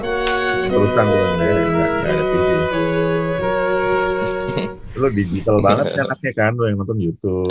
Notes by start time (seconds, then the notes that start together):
0.00 A#3 F#4 C#5 F#5
0.69 B3 B4 D#5
1.06 A#3
1.37 G#3 E4 E5
1.72 A#4
2.04 F#3 F#4 B4 D#5
2.70 E3 G#4 C#5
3.38 F#3 F#4 A#4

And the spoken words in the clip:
Terusan tuh kan ya, nggak, nggak ada TV. Lo digital banget kan anaknya kan, lo yang nonton YouTube.